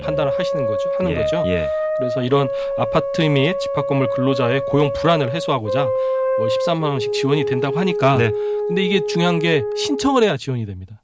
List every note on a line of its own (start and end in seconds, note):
0.00 1.13 C#5
1.13 2.26 D#5
2.28 5.64 C#5
5.64 6.77 C5
6.79 10.17 G#4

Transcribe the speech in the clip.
판단을 하시는 거죠. 하는 예, 거죠. 예. 그래서 이런 아파트 및 집합 건물 근로자의 고용 불안을 해소하고자 월 13만 원씩 지원이 된다고 하니까 네. 근데 이게 중요한 게 신청을 해야 지원이 됩니다.